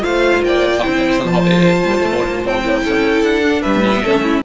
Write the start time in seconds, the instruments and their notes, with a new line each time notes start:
0.00 cello A3, viola F4, violin C5 F5
0.42 cello A#3, violin D5 G5
0.82 cello C4, viola E4, violin C5
1.21 cello F3, viola F4, violin A5
1.84 cello G3
1.99 cello A3
2.23 cello A#3
2.44 cello C4, violin G5
2.64 viola E4
2.71 violin A#4
2.84 cello C#4, violin A4
3.22 cello D4, violin F#5
3.43 viola D4
3.62 cello G3, violin B4 E5
3.84 viola C#4
3.94 viola B3
4.02 cello A3, viola C#4, violin A4
4.23 violin E4